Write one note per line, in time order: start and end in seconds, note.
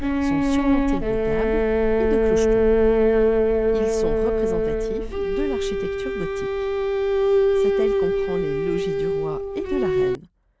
0.00 1.01 C#4
1.01 5.08 A3
5.10 9.64 G4
9.64 10.15 F#4